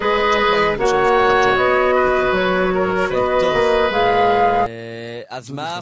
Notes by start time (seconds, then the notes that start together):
0.00 G#3 G#4 B4 D#5
0.77 A#3 F#4 C#5 F#5
1.56 B3 D#5
1.95 B4
2.32 F#3 C#5
2.74 A#4
3.09 B3 B4 D#5
3.53 A#3
3.89 G#3 G#4 F5